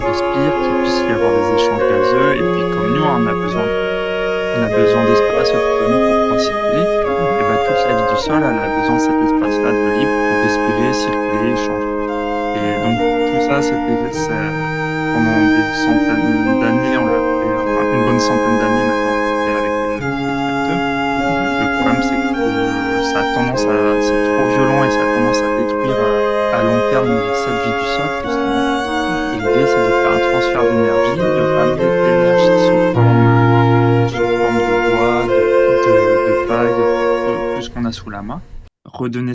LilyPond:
<<
  \new Staff \with { instrumentName = "violin" } { \time 4/4 \tempo 4 = 51 cis''2. dis''4~ | dis''2 f''4 g''4 | gis''2~ gis''16 f''4.~ f''16 | g''2. gis''4~ |
gis''4 f''2 g''4 | gis''2 dis''4 f''4 | fis''4 f''4 cis''8 dis''8 c''4 | ais'4 f''4 c''4 cis''4 | }
  \new Staff \with { instrumentName = "flute" } { \time 4/4 gis'4 ais'8 c''8 cis''2 | c''8 cis''8 dis''4 cis''8 c''8 ais'4 | c''2. ais'4~ | ais'2 c''2~ |
c''4 gis'2 ais'4 | c''2. cis''4~ | cis''4 c''4 ais'8 c''8 a'4 | f'4 ais'4 c''4 ais'4 | }
  \new Staff \with { instrumentName = "clarinet" } { \time 4/4 f'4. fis'8 gis'4 ais'4 | gis'2. dis'4~ | dis'2. d'4 | dis'1~ |
dis'4 cis'2. | dis'2 gis'2 | cis'8 dis'8 f'4. fis'8 f'8 dis'8 | cis'4 f'2. | }
  \new Staff \with { instrumentName = "tuba" } { \time 4/4 cis'8 c'8 ais4 f4 fis4 | gis8 ais8 c'8 gis8 cis'4 dis'4 | gis2. ais4 | dis4 dis'8 d'8 c'8 ais8 gis4~ |
gis4 cis4 cis'8 c'8 ais4 | gis2. cis'4 | ais4 a4 ais8 dis8 f4 | ais,4 ais4 a4 ais4 | }
>>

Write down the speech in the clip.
respire, qu'il puisse y avoir des échanges gazeux. Et puis, comme nous, on a besoin de, on a besoin d'espace autour de nous pour pouvoir circuler. Mhm. Et ben, toute la vie du sol, elle a besoin de cet espace-là de libre pour respirer, circuler, échanger. Et donc, tout ça, c'était pendant des centaines d'années, on l'a fait, enfin, une bonne centaine d'années maintenant, on l'a fait avec euh, des tracteurs. Mhm. Le problème, c'est que ça a tendance à, c'est trop violent et ça a tendance à détruire à, à long terme cette vie du sol, justement. Mhm. Et l'idée, c'est de faire un transfert d'énergie, de ramener de l'énergie sous forme, sous forme de bois, de, de, de paille, enfin, tout, tout ce qu'on a sous la main, redonner